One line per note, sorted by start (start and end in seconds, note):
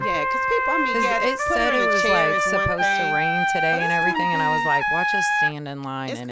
0.00 1.38 C5
1.38 2.76 D5
2.77 3.79 G5
3.79 4.13 G#5
4.14 4.80 A#5
4.80 5.49 G#5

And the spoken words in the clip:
yeah, because people, I mean, yeah, it put said it was chair like supposed thing, to rain today and everything, and I was like, "Watch us stand in line, and